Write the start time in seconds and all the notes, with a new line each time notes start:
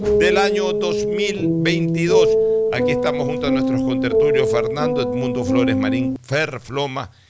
0.00 G#3
1.38 E3
2.07 A3
2.76 B3
3.45 C4
4.09 A3
4.79 B3
5.46 C4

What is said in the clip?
del año 2022. Aquí estamos junto a nuestros contertulios Fernando Edmundo Flores Marín, Fer Floma